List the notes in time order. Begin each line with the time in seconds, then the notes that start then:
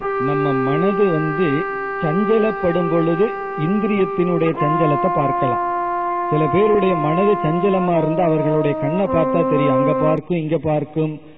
0.00 G4
4.55 F4
7.92 D#4
9.04 C4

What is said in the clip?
நம்ம மனது வந்து சஞ்சலப்படும் பொழுது இந்திரியத்தினுடைய சஞ்சலத்தை பார்க்கலாம். சில பேருடைய மனது சஞ்சலமா இருந்தா அவர்களுடைய கண்ணை பார்த்தா தெரியும். அங்க பார்க்கும் இங்க பார்க்கும்.